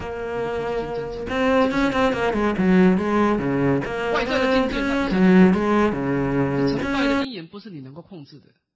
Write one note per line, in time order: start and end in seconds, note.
0.00 1.27 A#3
1.29 1.71 C4
1.71 1.92 C#4
1.92 2.13 C4
2.13 2.33 A#3
2.33 2.54 G#3
2.58 2.97 F#3
2.97 3.38 G#3
3.38 3.81 C#3
3.85 4.26 A#3
4.26 4.68 C4
4.72 5.11 C#4
5.11 5.53 F#3
5.53 5.92 G#3
5.92 6.77 C#3
6.82 7.25 C#4